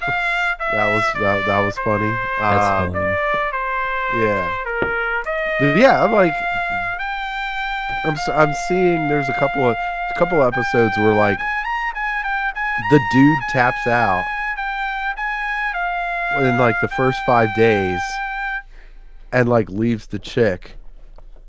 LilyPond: \new Staff \with { instrumentName = "trumpet" } { \time 4/4 \tempo 4 = 103 f''4 e''4 d''4 c''4~ | c''4 d''4 c''2 | ais'4 dis''4 f''2 | g''2 f''2~ |
f''2 g''4. gis''8 | ais''8 gis''8 g''8 gis''8 ais''4 gis''4~ | gis''4 g''4 gis''4 f''4~ | f''4 g''2. | }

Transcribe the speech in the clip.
that was that, that was funny That's um, funny. yeah. But yeah, I'm like I'm I'm seeing there's a couple of a couple episodes where like the dude taps out in like the first 5 days and like leaves the chick